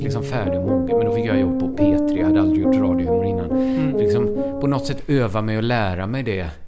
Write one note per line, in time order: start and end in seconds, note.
0.00 0.43 C#3
0.43 0.65 C#4
0.66 0.88 C4
0.88 1.29 A#3
1.29 1.73 C4
1.77 2.17 D4
2.17 2.60 D#4
2.63 3.06 C4
3.06 3.49 A#3
3.49 3.92 C4
3.92 4.35 G#3
4.35 5.00 C#4